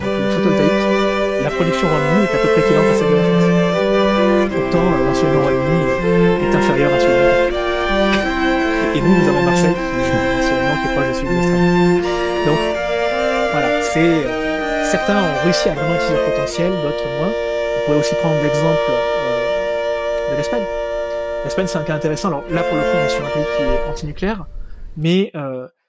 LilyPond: <<
  \new Staff \with { instrumentName = "violin" } { \time 4/4 \tempo 4 = 80 d''2 e''2 | d''2 c''2~ | c''4 f''4 g''2 | a''4 g''2 a''4 |
ais''4 f''2 g''4~ | g''4 f''8 dis''8 d''2~ | d''1~ | d''2 f''4 d''4 | }
  \new Staff \with { instrumentName = "violin" } { \time 4/4 b'2 c''2~ | c''4 b'4 g'2 | a'8 ais'8 c''4 d''4 c''4~ | c''1 |
d''2. dis''4~ | dis''8 d''8 c''4 ais'2~ | ais'1~ | ais'2 c''4 ais'4 | }
  \new Staff \with { instrumentName = "viola" } { \time 4/4 g'2. a'4~ | a'4 g'8 f'8 e'2 | f'2. e'4 | f'4 e'2 f'4~ |
f'4 ais'2. | c''4 f'2.~ | f'1~ | f'1 | }
  \new Staff \with { instrumentName = "cello" } { \time 4/4 g2 c'8 b8 a8 g8 | f4 g4 c2 | f8 g8 a4 ais8 g8 c'8 a8 | g8 f8 c'2 f4 |
ais8 a8 ais8 c'8 d'8 ais8 dis'8 d'8 | c'8 ais8 a4 ais2~ | ais1~ | ais2 a4 ais4 | }
>>